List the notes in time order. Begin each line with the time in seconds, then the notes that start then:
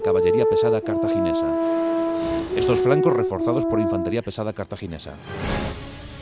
0.00 A4
0.83 E4
2.49 F#4
3.35 E4